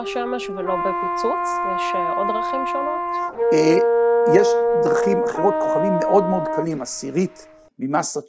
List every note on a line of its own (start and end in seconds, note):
0.00 0.66 G4
0.66 3.33 F4
3.34 5.34 A#3
5.35 6.68 D#4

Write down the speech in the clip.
השמש ולא בפיצוץ? יש אה, עוד דרכים שונות? אה, יש דרכים אחרות, כוכבים מאוד מאוד קלים, עשירית ממסת